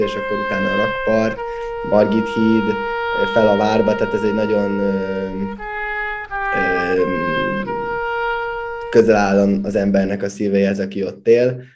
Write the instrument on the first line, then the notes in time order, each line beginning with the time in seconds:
oboe
0.00 C5
1.36 A#4
5.58 G#4
6.30 G4
6.96 C5
7.66 A#4